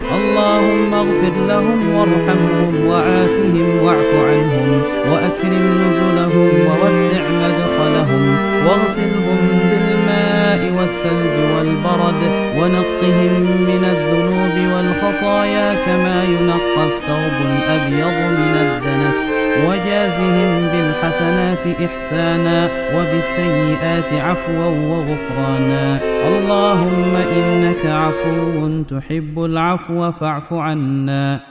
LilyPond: <<
  \new Staff \with { instrumentName = "violin" } { \time 4/4 \tempo 4 = 67 c''4 b'2 a'4 | c''4 d''4 e''4 c''4 | d''4 e''4 f''2 | d''4 dis''2 d''4 |
g''4. gis''8 ais''4 gis''8 g''8 | f''4 g''4 f''4 g''4 | e''1~ | e''8 dis''4. f''4 cis''4 | }
  \new Staff \with { instrumentName = "violin" } { \time 4/4 b'8 a'4. gis'4 e'4 | a'4. g'4. a'8 g'8 | f'4 g'4 a'2 | f'4 ais'4 c''4 ais'4~ |
ais'4 c''4 d''4 dis''4 | f'4 ais'8 c''8 d''2 | c''1 | ais'4 a'8 ais'8 c''4 ais'4 | }
  \new Staff \with { instrumentName = "viola" } { \time 4/4 c'8 e'8 f'8 b8 e'8 d'8 c'4 | e'4 d'4 e'4 f'8 dis'8 | d'8 c'8 ais4 c'2 | ais2 f'2 |
dis'2 f'4 dis'4 | ais'8 gis'8 g'8 a'8 ais'8 gis'8 g'4~ | g'1~ | g'4 fis'4 f'2 | }
  \new Staff \with { instrumentName = "cello" } { \time 4/4 a4 d4 e4 a,4 | a4 b4 c'4 f4 | ais8 a8 g4 f2 | ais8 a8 g4 a4 ais4 |
dis'8 d'8 c'4 ais4 c'4 | d'4 dis'4 ais4 b4 | c'1 | cis'4 c'8 ais8 a4 ais4 | }
>>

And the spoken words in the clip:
اللهم اغفر لهم وارحمهم وعافهم واعف عنهم. وأكرم نزلهم ووسع مدخلهم واغسلهم بالماء والثلج والبرد ونقهم من الذنوب والخطايا كما ينقى الثوب الأبيض من الدنس. وجازهم بالحسنات إحسانا وبالسيئات عفوا وغفرانا. اللهم إنك عفو تحب العفو فاعف عنا.